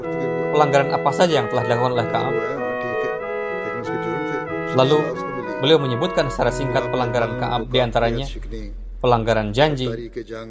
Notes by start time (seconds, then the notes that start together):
0.00 E3 B3 G#4 E5
1.28 G#3 G#4 B4 D#5
1.59 F#3 A4
1.93 E3 G#4 E5
2.28 A3
2.55 B3 F#4 D#5
2.89 A3
3.19 G#3 G#4 E5
3.49 F#3
3.83 E3 A4 F#5
4.14 D#3
4.45 E3 G#4 E5
4.81 D#5
5.13 F#3 C#4 C#5
5.41 D#4 B4
5.75 E4 A#4 C#5
6.38 B2 D#4 F#4 B4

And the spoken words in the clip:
pelanggaran apa saja yang telah dilakukan oleh Ka'ab? Lalu beliau menyebutkan secara singkat pelanggaran Kaab di antaranya pelanggaran janji,